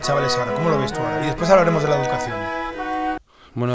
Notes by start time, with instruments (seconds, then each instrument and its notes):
0.00 cello B3, trombone F#4, viola B4, flute D#5
0.45 cello G#3, trombone B3, flute E5
0.69 trombone C#4
0.88 cello D#3, trombone D#4, viola A#4, flute F#5
1.36 cello G#3, trombone G#4, viola B4, flute E5
1.81 cello B3, trombone D#4, flute F#5
2.26 cello E4, trombone E4, flute G#5
2.73 cello D#4, trombone F#4, flute F#5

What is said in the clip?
chavales ahora? ¿Cómo lo ves tú ahora? Y después hablaremos de la educación. Bueno,